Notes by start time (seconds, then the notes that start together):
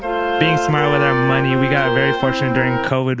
0.00 A3 F4 C5 F5
0.71 A#3 D5
0.77 G5
1.47 C4 C5
1.82 A#3
2.18 C4 E4
2.54 A#4